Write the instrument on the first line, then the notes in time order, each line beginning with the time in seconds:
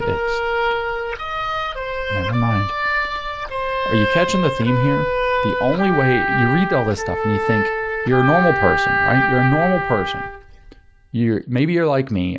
oboe
0.00 A#4
1.18 D#5
1.75 C5
2.32 D5
3.50 C5
4.66 B4
5.78 G4
6.97 A4
8.10 G4